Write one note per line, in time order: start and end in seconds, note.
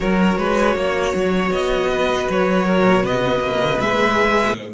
0.00 0.37 F#3
0.00 3.78 F#4
0.00 0.37 A#4
0.00 1.52 C#5
0.37 0.75 G#3
0.37 0.75 B4
0.75 1.13 A#3
0.75 1.90 C#5
1.14 1.51 F#3
1.51 2.27 B3
1.51 2.28 D#5
1.90 2.65 B4
2.29 3.03 F#3
2.29 3.06 C#5
2.65 3.03 A#4
3.03 3.39 B3
3.03 4.54 B4
3.03 3.80 D#5
3.39 3.77 A#3
3.79 4.54 G#3
3.79 4.54 G#4
3.79 4.54 E5